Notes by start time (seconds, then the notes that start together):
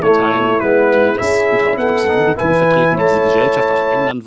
0.00 A3 E4 C#5
0.59 G#3 B3 B4
1.16 C#4 E4 G#4 E5
1.76 B3 A4 F#5
2.08 D#4
2.35 E3 E4 B4 G#5
2.94 A3 C#5 A5